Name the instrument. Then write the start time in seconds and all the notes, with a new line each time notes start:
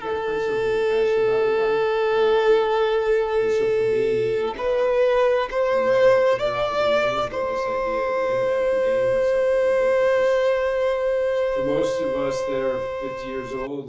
violin
0.00 A4
4.57 B4
5.50 C5
6.39 D5
7.31 C5